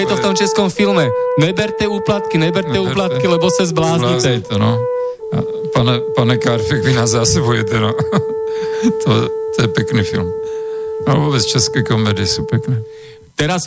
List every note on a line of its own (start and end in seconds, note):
0.00 0.73 A4
0.76 1.48 B4
1.48 2.96 A4
2.97 3.67 B4
3.67 4.41 F#4
4.43 5.17 B4
5.19 13.31 A4